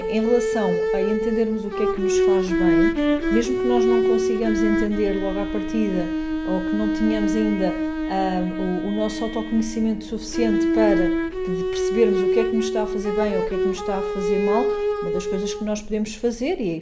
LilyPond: \new Staff \with { instrumentName = "viola" } { \time 4/4 \tempo 4 = 122 a'2.~ a'8 g'8 | fis'4 e'4 d'8 e'8 fis'4~ | fis'4 e'4 dis'2~ | dis'1~ |
dis'1~ | dis'4 e'2 fis'4~ | fis'2~ fis'8 gis'8 a'8 fis'8 | gis'1 | }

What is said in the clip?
em relação a entendermos o que é que nos faz bem, mesmo que nós não consigamos entender logo à partida ou que não tenhamos ainda um, o, o nosso autoconhecimento suficiente para percebermos o que é que nos está a fazer bem ou o que é que nos está a fazer mal, uma das coisas que nós podemos fazer, e